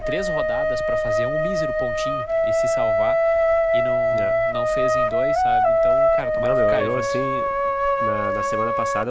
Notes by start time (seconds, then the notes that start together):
0.00 D#5
2.26 E5
4.52 D#5
5.10 E5
5.35 F#5
5.64 E5
6.22 D#5
6.78 C#5